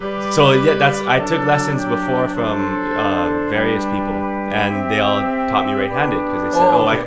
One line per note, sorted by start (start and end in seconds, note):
0.00 1.14 G3
0.00 1.16 G4
0.00 1.16 B4
0.00 2.36 D5
1.14 2.91 F#3
1.14 4.71 D4
1.14 1.75 A4
1.76 2.35 G4
2.36 3.52 A4
2.36 3.53 C5
2.96 3.54 D3
3.52 4.70 G3
3.52 7.05 G4
3.52 4.69 B4
4.69 5.87 C4
4.69 5.90 C4
4.69 5.87 E5
5.87 7.05 B3
5.87 7.05 D4
5.87 7.05 D5